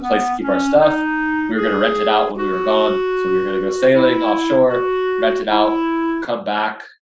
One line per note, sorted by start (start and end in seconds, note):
0.00 0.39 B3
0.39 0.78 C#4
0.78 1.54 D#4
1.54 2.32 G#4
2.35 3.91 F#4
3.92 4.65 E4
4.65 5.43 F#4
5.47 6.25 E4